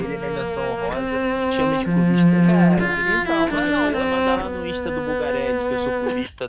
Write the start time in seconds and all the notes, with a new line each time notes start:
0.00 A#3
0.93 C4
1.85 F3
2.80 F4
3.26 E4
3.50 D4
3.93 C4
4.40 B3